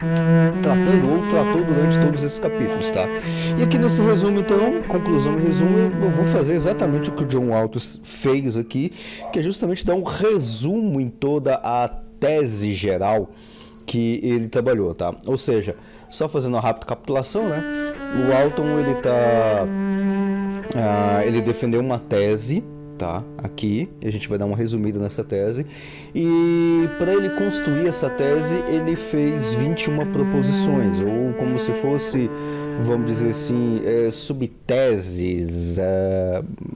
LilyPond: \new Staff \with { instrumentName = "cello" } { \time 4/4 \tempo 4 = 56 e8 fis8 gis8 e8 a4 e4 | a8 gis8 fis8 e8 d4 a4~ | a1~ | a1~ |
a16 d'8 cis'8 b8 a8 g4 a8.~ | a16 d2.~ d8.~ | d4 d'4 b4 a4 | g4 a4 d2 | }